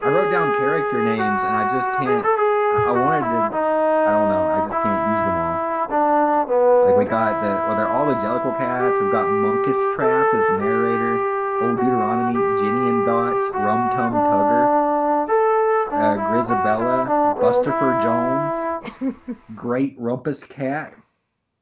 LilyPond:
\new Staff \with { instrumentName = "trombone" } { \time 4/4 \tempo 4 = 102 gis'2 fis'4. gis'16 a'16 | gis'4 fis'8 e'8 dis'2 | e'2 d'4 b4 | e'2. g'4~ |
g'4 a'4 g'2 | fis'4 g'2 fis'4 | d'2 a'4 d'8 e'8 | fis'8 e'8 d'8 b8 e'2 | }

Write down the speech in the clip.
I wrote down character names and I just can't. I I wanted to. I don't know. I just can't use them all. Like we got the well, they're all the Jellicle cats. We've got Munkustrap as the narrator. Old Deuteronomy, Jennyanydots, Rum Tum Tugger, uh, Grisabella, Bustopher Jones, Great Rumpus Cat,